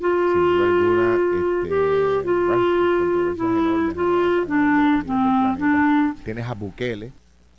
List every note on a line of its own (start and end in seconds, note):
0.00 1.67 F4
1.67 2.24 G4
2.24 3.36 F4
3.36 3.92 E4
3.95 4.46 F4
4.46 5.02 D4
5.05 5.57 C4
5.57 6.13 D4